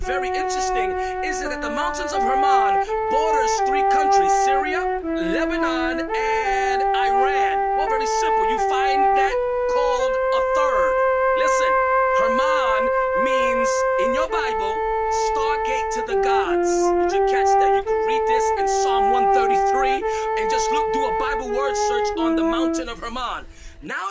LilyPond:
\new Staff \with { instrumentName = "flute" } { \time 4/4 \tempo 4 = 84 fis'2 d'4 g'4 | a'4 g'4. fis'8 e'4~ | e'8 a'8 g'2 a'4 | g'4 b'4 c''2~ |
c''1 | a'2~ a'8 g'8 f'4 | g'4 a'4 g'2 | a'2 gis'4 e'4 | }